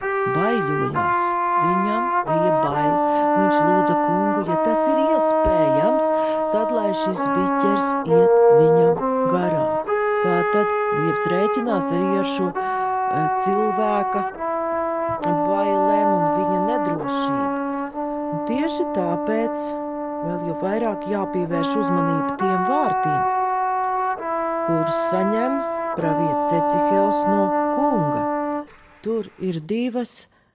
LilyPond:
\new Staff \with { instrumentName = "trombone" } { \time 4/4 \tempo 4 = 67 g'4 f'4. dis'8 d'4~ | d'4 dis'2. | cis'4 ais4 c'8 dis'8 gis'4~ | gis'4 cis'4 fis'2 |
e'4 d'2 cis'4 | d'1 | cis'4 fis'2 e'4~ | e'4 d'2. | }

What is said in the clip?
baiļojās. Viņam bija bail, viņš lūdza kungu, ja tas ir iespējams, tad lai šis biķers iet viņam garām. Tā tad Dievs rēķinās arī ar šo uh, cilvēka bailēm un viņa nedrošību. Un tieši tāpēc vēl jau vairāk jāpievērš uzmanība tiem vārdiem, kurus saņem pravietis Ecihels no kunga. Tur ir divas